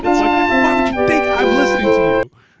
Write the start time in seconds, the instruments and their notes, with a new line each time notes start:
0.00 tuba D4, saxophone F4 F5, oboe A5
0.48 tuba C4, saxophone E5
0.92 tuba B3, saxophone G4 D5, oboe G5
1.34 tuba G3, saxophone F4 B4
1.79 tuba A3, saxophone E4 C5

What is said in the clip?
like, why would you think I'm listening to you?